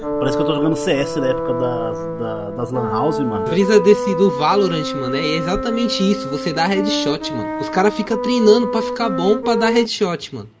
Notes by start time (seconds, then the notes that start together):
0.00 D3
0.92 E3
2.71 A3
3.57 B3
4.47 C4
6.73 D4
7.19 D#4
8.08 B3
8.98 C4
9.41 A#3